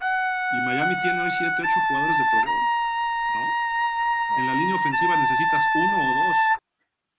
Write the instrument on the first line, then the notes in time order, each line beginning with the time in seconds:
trumpet
0.00 F#5
1.63 A5
2.45 A#5
4.92 A5